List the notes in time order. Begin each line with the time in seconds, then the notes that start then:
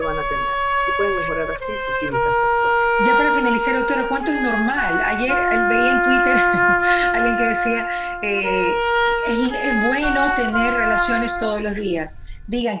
0.00 C#5
1.60 C5
2.11 A#4
4.21 G#4
4.75 F#4
5.27 F4
8.43 A#4
9.49 G#4
10.01 F#4
10.51 F4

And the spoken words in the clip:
van a tener. Y pueden mejorar así su química sexual. Ya para finalizar, doctora, ¿cuánto es normal? Ayer veía en Twitter alguien que decía, eh, es, bueno tener relaciones todos los días. Digan,